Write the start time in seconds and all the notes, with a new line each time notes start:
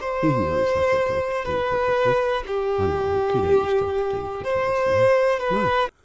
0.00 C5
1.44 B4
2.46 G4
4.43 C5
5.40 B4